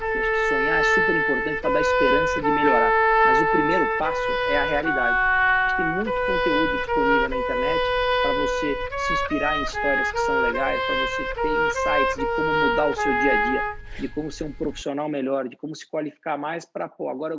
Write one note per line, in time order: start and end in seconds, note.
0.00 1.62 A4
1.63 2.42 B4
2.42 4.03 A4
4.03 4.83 B4
4.83 6.04 F#4
6.06 6.87 B4
6.87 7.28 A#4
7.30 8.90 B4
8.90 9.29 C#5
9.29 9.69 D#5
9.73 10.14 G#4
10.14 10.53 A#4
10.53 11.34 C5
11.36 11.74 A#4
11.74 12.15 C5
12.17 12.96 A#4
12.96 13.77 G#4